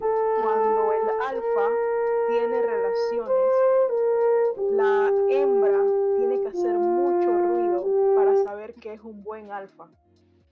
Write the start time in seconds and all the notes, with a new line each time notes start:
0.01 A4
1.32 A#4
3.26 C5
3.89 A#4
4.57 G4
6.52 F4
7.81 G4